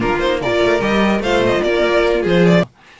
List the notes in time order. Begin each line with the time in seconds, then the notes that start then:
0.00 A#3 D4 F4 A#4
0.19 D#4 C5
0.41 F4 A#4 D5
0.61 A3
0.80 G3 G4 D#5
1.19 A3 F4 C5 F5
1.45 D#5
1.62 A#3 A#4 D5
2.22 F3 G#4 C5
2.46 D5